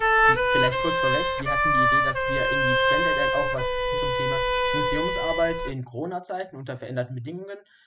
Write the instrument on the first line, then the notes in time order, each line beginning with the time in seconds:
oboe
0.00 A4
0.35 B4
0.70 C5
1.44 D5
2.14 C5
3.57 B4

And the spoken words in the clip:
Hm, vielleicht kurz vorweg, wir hatten die Idee, dass wir in die Brände dann auch was bringen zum Thema Museumsarbeit in Corona-Zeiten unter veränderten Bedingungen.